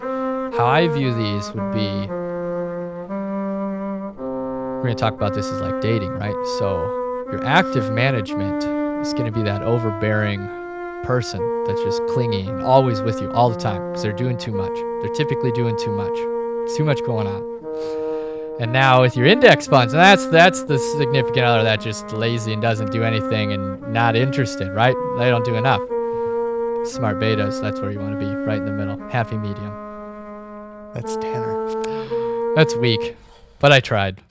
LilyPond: \new Staff \with { instrumentName = "bassoon" } { \time 4/4 \tempo 4 = 58 c'8 ais8 gis8 g8 f4 g4 | c4 c'4 b4 c'4 | d'4 e'4 f'4 ais4 | c'4 f4 ais2~ |
ais4 dis4 dis'8 d'8 c'4 | ais4 gis4 c'4 cis'4 | b4 ais4 c'4 cis'4 | gis2 a4 ais4 | }